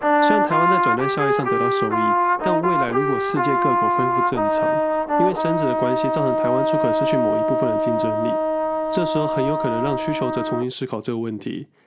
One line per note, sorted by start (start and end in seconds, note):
0.02 0.50 D4
0.50 0.98 F4
0.99 1.19 G4
1.19 1.43 G#4
1.45 1.91 G4
1.91 2.39 F4
2.40 2.63 D#4
2.63 2.87 F4
2.92 3.36 G4
3.36 4.33 F4
4.35 5.08 D#4
5.08 5.32 D4
5.35 10.65 D#4